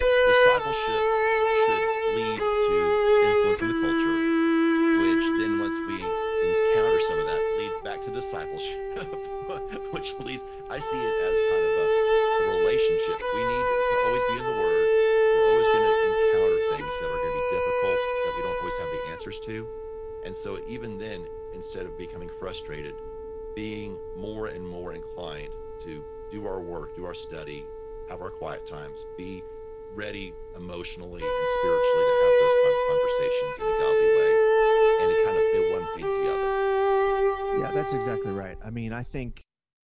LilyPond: \new Staff \with { instrumentName = "violin" } { \time 4/4 \tempo 4 = 50 b'8 a'4. gis'4 e'4~ | e'4 a'4. g'4.~ | g'4 a'2 b'4 | a'2 b'2 |
a'1~ | a'1~ | a'2 b'2 | a'2 g'2 | }